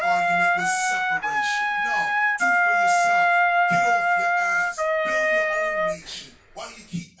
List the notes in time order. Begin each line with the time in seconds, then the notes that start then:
0.00 F5
0.58 F#5
1.21 G#5
2.39 F5
4.77 D#5